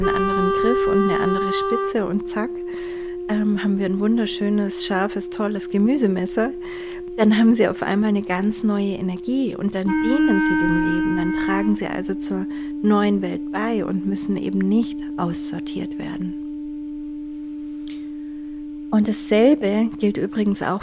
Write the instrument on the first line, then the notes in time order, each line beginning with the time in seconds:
clarinet
0.01 G4
1.94 F4
9.85 D#4
11.80 D4